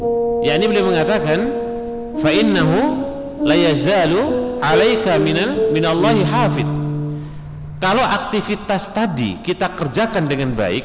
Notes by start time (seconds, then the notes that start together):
0.00 A#3
2.14 D#4
2.34 D4
2.56 C4
2.96 C#4
3.38 D4
3.80 C#4
4.27 B3
4.69 A3
5.11 G3
5.54 A3
5.96 D3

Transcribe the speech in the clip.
ya ini beliau mengatakan fa innahu la yazalu alaika minal minallahi hafid kalau aktivitas tadi kita kerjakan dengan baik